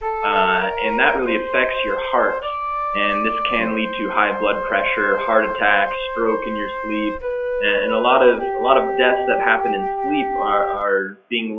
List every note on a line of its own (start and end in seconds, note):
0.01 0.60 A4
0.60 1.20 A#4
1.25 2.41 C5
2.41 3.60 D5
3.60 7.20 C5
7.20 8.38 B4
8.38 10.78 G4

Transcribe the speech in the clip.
uh, and that really affects your heart. And this can lead to high blood pressure, heart attack, stroke in your sleep, and a lot of a lot of deaths that happen in sleep are are being